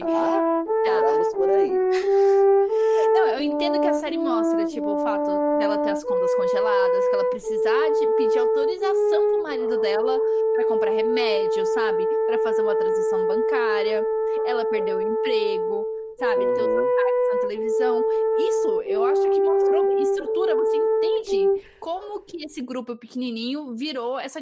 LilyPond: \new Staff \with { instrumentName = "horn" } { \time 4/4 \tempo 4 = 89 e'4 a'4 g'8 fis'8 g'4 | a'4 d'4 e'4 d'4~ | d'4 b'2 a'4~ | a'4 gis'4 a'2~ |
a'1~ | a'1 | b'2 a'2 | g'2 a'4. g'8 | }